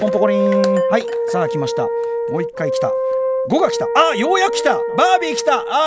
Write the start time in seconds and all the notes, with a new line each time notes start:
0.00 C5
1.01 A#4
2.53 C5
3.50 A#4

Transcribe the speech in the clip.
ポンポコリン。はい。さあ来ました。もう一回来た。5が来た。あようやく来た。バービー来た。